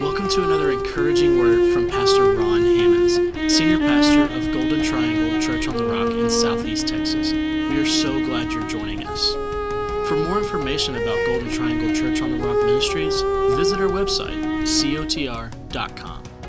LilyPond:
\new Staff \with { instrumentName = "viola" } { \time 4/4 \tempo 4 = 126 g'2 f'2 | g'4 f'2 dis'4 | d'4 dis'2. | ais2 dis'2~ |
dis'2. gis'4~ | gis'2. ais'4 | dis'2 gis'4 g'4~ | g'2 dis'2 | }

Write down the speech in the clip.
Welcome to another encouraging word from Pastor Ron Hammonds, Senior Pastor of Golden Triangle Church on the Rock in Southeast Texas. We are so glad you're joining us. For more information about Golden Triangle Church on the Rock Ministries, visit our website, cotr.com.